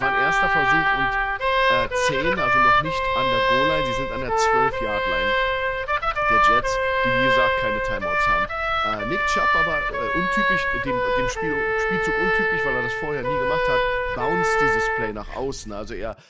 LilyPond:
\new Staff \with { instrumentName = "oboe" } { \time 4/4 \tempo 4 = 127 g'2. c''4 | b'8 c''16 b'16 d''4 c''2~ | c''4 a'4 c''2~ | c''8 d''16 e''16 d''4 c''2~ |
c''4 d''4 e''4 d''4~ | d''4 cis''2 b'4 | a'1 | b'2 a'2 | }